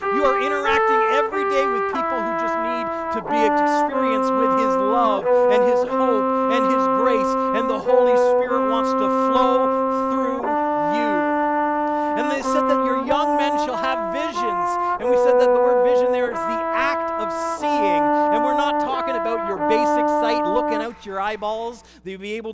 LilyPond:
\new Staff \with { instrumentName = "trombone" } { \time 4/4 \tempo 4 = 92 g'4 a'4 g'4 e'4~ | e'4 d'4 c'2 | b4 c'2. | b4 c'2. |
d'2. c'4 | d'4 e'4 f'4 b4~ | b4 e'2 d'4~ | d'4 e'4 d'2 | }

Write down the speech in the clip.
You are interacting every day with people who just need to be experienced with His love and His hope and His grace. And the Holy Spirit wants to flow through you. And they said that your young men shall have visions. And we said that the word vision there is the act of seeing. And we're not talking about your basic sight looking out your eyeballs, to be able